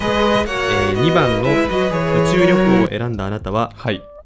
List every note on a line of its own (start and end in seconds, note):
0.00 0.45 G#3
0.00 0.48 G#4
0.00 0.45 B4
0.00 0.46 D#5
0.45 0.93 A#3
0.45 1.45 F#4
0.45 0.94 C#5
0.45 0.94 F#5
0.94 1.18 B3
0.94 2.38 B4
0.94 1.42 D#5
1.21 1.45 A#3
1.44 1.69 G#3
1.44 1.69 E4
1.44 1.68 E5
1.69 1.91 F#3
1.69 1.90 F#4
1.69 1.92 D#5
1.90 2.39 E3
1.90 2.38 G#4
1.90 2.87 C#5
2.38 2.87 F#3
2.38 2.64 F#4
2.38 2.86 A#4
2.64 2.87 E4